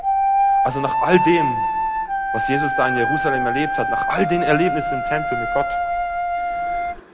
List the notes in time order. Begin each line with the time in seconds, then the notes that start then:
0.00 G5
0.68 A5
2.07 G5
4.15 F5